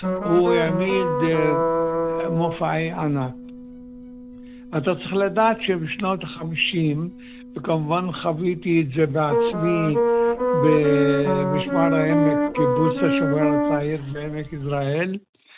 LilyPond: \new Staff \with { instrumentName = "bassoon" } { \time 4/4 \tempo 4 = 139 fis8 gis8 ais8 fis8 b4 e4~ | e2 b2~ | b1~ | b1~ |
b1~ | b4. ais8 gis4 ais4 | b4 cis'4 fis4 cis'4 | d'4 b4 cis'4 d'4 | }